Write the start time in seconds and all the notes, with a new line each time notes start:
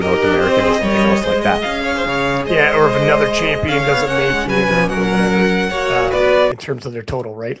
0.00 D#4 G4 A#4 D#5
0.22 D4
0.40 C4 C5
0.59 G#4
0.80 G3 A#4 C#5
1.21 G#3 G#4 C5
1.41 D#5
1.61 C#4 F5
1.84 C#5
1.96 C5
2.06 C#3 C#5
2.45 G#3 C5 D#5
3.66 C#4 C#5 F5
3.87 B3
4.06 A#3 C#4 F#5
4.31 G#3
4.47 F#3 B4 G#5
4.70 F3
4.88 F#3 A#4 F#5
5.69 A#3 F#4 C#5
6.09 B3 B4 D5